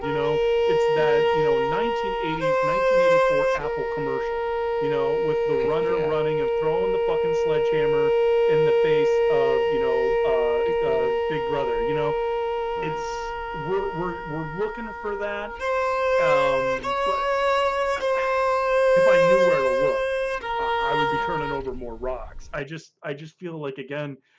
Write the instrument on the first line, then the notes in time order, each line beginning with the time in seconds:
violin
0.00 A#4
2.40 C5
3.61 A#4
15.59 C5
16.83 C#5
18.00 C5
20.41 A#4